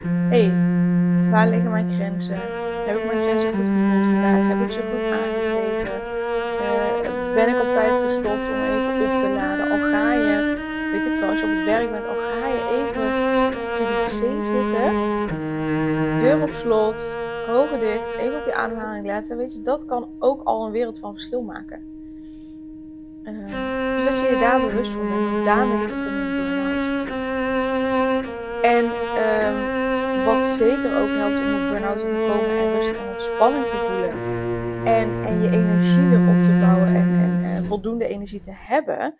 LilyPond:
\new Staff \with { instrumentName = "cello" } { \time 4/4 \tempo 4 = 51 f2 ais8 a8 g4 | a4 ais4 b4 c'4 | d'4 dis'4 ais4 c'8 ais8 | gis4 dis4 ais2 |
dis'1 | c'4 gis4 cis'4 c'4 | ais4 c'4 cis'4 a4 | ais4 ais,4 f2 | }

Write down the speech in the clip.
Hé, hey, waar liggen mijn grenzen? Heb ik mijn grenzen goed gevoeld vandaag? Heb ik ze goed aangegeven? Uh, ben ik op tijd gestopt om even op te laden? Al ga je, weet ik veel, als je op het werk bent, al ga je even op de wc zitten, deur op slot, ogen dicht, even op je ademhaling letten. Weet je, dat kan ook al een wereld van verschil maken. Um, dus dat je je daar bewust van bent, want daarmee voorkom je een burn-out. En um, wat zeker ook helpt om een burn-out te voorkomen en rust en ontspanning te voelen. En, en je energie weer op te bouwen en, en uh, voldoende energie te hebben.